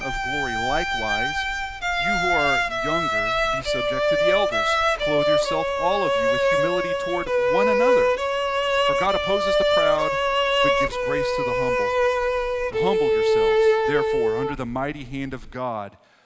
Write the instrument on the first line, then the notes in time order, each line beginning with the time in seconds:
violin
0.00 G5
1.81 F5
2.70 E5
3.64 D5
4.51 E5
4.99 D5
5.44 C#5
7.26 B4
8.17 C#5
9.08 D5
9.98 C#5
10.90 B4
12.72 A4